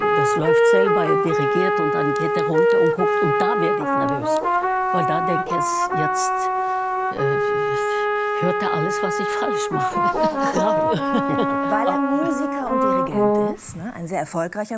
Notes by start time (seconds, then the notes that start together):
0.00 G#4
0.44 A#4
0.85 G#4
1.06 G4
1.28 G#4
2.53 A#4
2.98 G#4
3.81 C#4
4.21 D#4
4.43 F4
4.62 F#4
5.49 F4
5.89 F#4
7.18 G#4
9.71 F#4
9.93 F4
10.15 D#4
10.33 C#4
10.56 D#4
10.96 C#4
12.68 C4
13.13 G#3